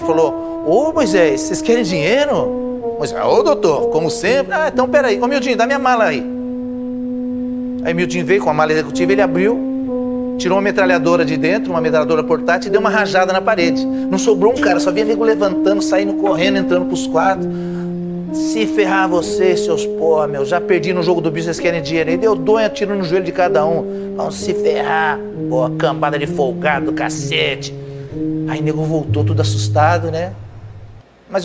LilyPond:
\new Staff \with { instrumentName = "tuba" } { \time 4/4 \tempo 4 = 64 e'4 dis'4 cis'8 b8 ais8 gis8 | ais8 fis8 b2.~ | b4. c'4 b4 c'8~ | c'8 b4 g4 c'4 d'8~ |
d'8 dis'4 c'4 f4 dis'8~ | dis'8 gis2~ gis8 cis'8 c'8 | cis'4 g4 gis4 dis4 | f8 dis8 cis4 dis4 gis,4 | }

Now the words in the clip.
falou, ô Moisés, vocês querem dinheiro? Moisés, ô doutor, como sempre. Ah, então peraí. Ô Mildinho, dá minha mala aí. Aí Mildinho veio com a mala executiva, ele abriu, tirou uma metralhadora de dentro, uma metralhadora portátil e deu uma rajada na parede. Não sobrou um cara, só via nego levantando, saindo correndo, entrando pros quartos. Se ferrar vocês, seus porra, meu, já perdi no jogo do bicho, vocês querem dinheiro aí? Deu dois tiro no joelho de cada um. Vão se ferrar, pô, cambada de folgado, cacete. Aí nego voltou tudo assustado, né? Mas